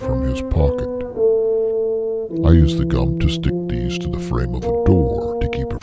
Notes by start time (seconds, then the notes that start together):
0.01 C4
0.56 B3
1.15 A3
2.29 E3
3.45 F3
4.62 A#3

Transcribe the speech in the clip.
from his pocket. I use the gum to stick these to the frame of a door to keep it